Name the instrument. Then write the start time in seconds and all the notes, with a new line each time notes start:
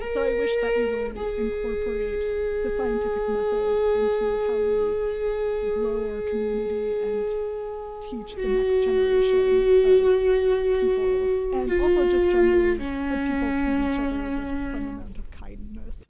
viola
0.00 A#4
1.15 G#4
8.36 F#4
11.67 F4
12.78 C#4